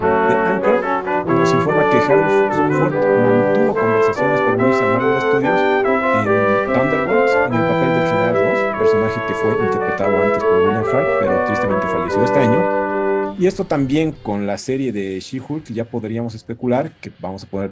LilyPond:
<<
  \new Staff \with { instrumentName = "trumpet" } { \time 4/4 \tempo 4 = 144 fis'4. gis'8 a'8 b'8 cis''4 | d''4 b'4 a'8 b'8 g'4~ | g'4 c''4 d''4 e''4 | fis''4 g''4 e''4 d''4 |
e''4 f''4 g''2 | e''4 cis''2~ cis''8 d''8 | e''4 cis''4 e''4 d''4 | cis''4 b'2. | }
  \new Staff \with { instrumentName = "horn" } { \time 4/4 cis'2 fis'4 g'4 | a'4 g'4 fis'4 d'4~ | d'4 a'4 g'2 | a'4 g'4. c''8 b'4 |
c''8 b'8 c''4 b'2~ | b'4 a'2. | b'4 a'4 cis''4. b'8~ | b'8 ais'8 b'2 g'4 | }
  \new Staff \with { instrumentName = "trombone" } { \time 4/4 a4. b8 cis'8 d'8 e'4 | d'2~ d'8 c'8 b4~ | b4 e'4 d'4 c'4~ | c'4 d'4 e'8 f'8 g'4~ |
g'4 c'8 d'8 e'2~ | e'2. fis'4 | e'4. fis'8 g'4 fis'4 | e'4 d'2. | }
  \new Staff \with { instrumentName = "tuba" } { \time 4/4 fis2. e4 | fis4 g4 d4 g4~ | g4 a4 b4 c'4 | a4 b4 c'4 g4 |
c'4 a4 e4. f8 | g4 a4. gis8 fis4 | gis4 a4. ais8 b4 | fis4 g2. | }
>>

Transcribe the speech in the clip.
The Anchor nos informa que Harrison Ford mantuvo conversaciones para unirse a Marvel Studios en Thunderbolts en el papel del General Ross, personaje que fue interpretado antes por William Hart, pero tristemente falleció este año. Y esto también con la serie de She-Hulk ya podríamos especular que vamos a poder